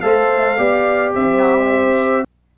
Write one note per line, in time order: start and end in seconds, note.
0.00 0.58 A3
0.00 0.57 A4
0.00 0.57 C5
0.00 1.12 F5
0.57 1.14 B3
0.57 2.25 G4
0.57 1.14 D5
1.14 2.25 C4
1.14 2.25 C5
1.14 2.25 E5